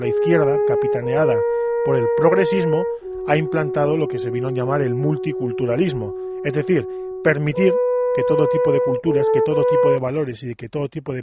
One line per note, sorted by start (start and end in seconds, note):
0.00 1.00 G#4
1.01 3.01 A#4
3.01 7.51 F#4
7.53 9.03 B4
9.04 9.50 A4
9.50 9.98 B4